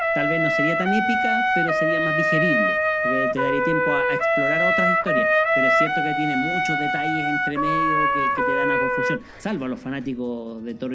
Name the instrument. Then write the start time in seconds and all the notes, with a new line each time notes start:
trumpet
0.00 E5
0.84 F#5
1.67 D#5
3.36 B4
4.19 E5
5.05 D#5
5.45 E5
5.86 F#5
7.55 C#5
8.36 B4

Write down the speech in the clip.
tal vez no sería tan épica, pero sería más digerible. porque te daría tiempo a, a explorar otras historias, pero es cierto que tiene muchos detalles entre medio que, que te dan a confusión, salvo a los fanáticos de Toro